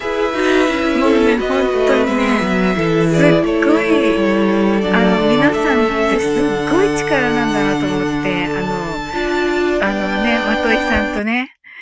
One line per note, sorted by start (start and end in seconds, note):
0.00 0.34 E4
0.00 0.32 G#4
0.00 1.03 B4
0.00 1.37 E5
0.33 0.68 D#4
0.33 0.67 F#4
0.67 1.36 C#4
0.67 1.36 E4
1.03 1.37 A4
1.36 1.73 B3
1.36 2.05 F#4
1.36 2.75 B4
1.36 2.05 D#5
1.73 2.07 A3
2.05 2.41 G#3
2.05 2.75 B3
2.05 3.09 E5
2.41 2.76 F#3
2.75 3.43 E3
2.75 4.82 E4
2.75 3.09 A4
3.09 3.44 G#4
3.09 3.44 D5
3.43 4.12 A3
3.43 9.15 A4
3.43 4.80 C#5
4.16 4.83 G3
4.80 5.17 F#3
4.80 5.85 D4
4.80 5.49 D5
5.17 5.52 D3
5.53 6.20 A3
5.53 6.19 E5
5.87 6.21 C#4
6.19 9.12 D3
6.19 9.13 D4
6.19 8.43 F#5
8.44 9.82 A5
9.12 9.81 D4
9.12 9.82 F4
9.12 11.20 D5
9.84 11.20 B3
9.84 11.20 D4
9.84 11.20 G5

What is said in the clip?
もうね、本当にね、すっごい、あの、皆さんってすっごい力なんだなと思って、あの、あのね、まといさんとね、